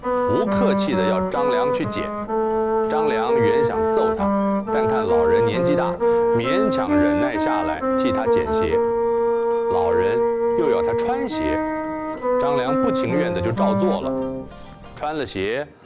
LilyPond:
\new Staff \with { instrumentName = "bassoon" } { \time 4/4 \tempo 4 = 133 b4 g4 fis4 b4 | gis4 a2~ a16 ais8.~ | ais16 a4 g4 a4 ais8.~ | ais16 f4 ais4 c'4 d'8.~ |
d'16 dis'4 c'4 ais8 a8 ais8.~ | ais1~ | ais4 dis'2 b4 | c'4 f4 g4 c4 | }